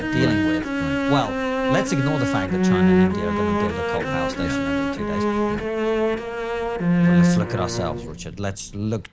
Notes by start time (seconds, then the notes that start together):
0.00 D#4
0.63 C#4
1.25 C4
1.86 C#4
2.49 F#3
3.10 G#3
3.69 A#3
4.03 C4
4.34 C#4
4.96 G#3
5.59 A3
6.18 A#3
6.79 F3
7.42 A#2